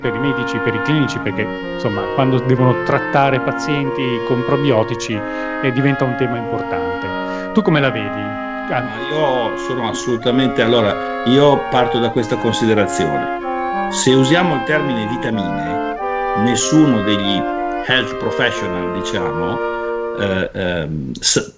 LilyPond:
<<
  \new Staff \with { instrumentName = "flute" } { \time 4/4 \tempo 4 = 94 ais'2. c''4~ | c''4 ais'4 cis''2 | dis''4 f''2 dis''4~ | dis''2 cis''2 |
f''2 g''4 gis''4 | f''4 g''8. ais''16 gis''8 g''8 gis''4 | f''4 g''4 dis''4 f''4 | dis''2 d''2 | }
  \new Staff \with { instrumentName = "oboe" } { \time 4/4 f'2 ais'2 | a'4 f'4 ais'2 | gis'2 ais'2 | gis'1 |
cis''2. c''4 | gis'4 cis''4 c''2 | b'8 c''8 d''4 c''4. b'8 | c''2 ais'2 | }
  \new Staff \with { instrumentName = "clarinet" } { \time 4/4 cis'2. fis'4 | f'8 dis'8 cis'4 f'2 | dis'4 cis'2. | c'2 f'2 |
gis'2 ais'4 dis'4 | f'2 e'4 f'8 e'8 | d'4 g'2 f'4 | g'4 f'2. | }
  \new Staff \with { instrumentName = "bassoon" } { \time 4/4 ais4. gis8 fis8 f8 dis4 | f4 ais,4 ais2 | c'4 cis'4 ais4 fis4 | gis2 cis2 |
cis'4 c'4 ais4 gis4 | cis'4 c'8 g8 c'4 f4 | g8 a8 b4 c'4 d'4 | c'8 ais8 a4 ais2 | }
>>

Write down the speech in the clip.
per i medici, per i clinici, perché insomma quando devono trattare pazienti con probiotici eh, diventa un tema importante. Tu come la vedi? Ah, io sono assolutamente, allora, io parto da questa considerazione. Se usiamo il termine vitamine, nessuno degli health professional, diciamo, eh, eh,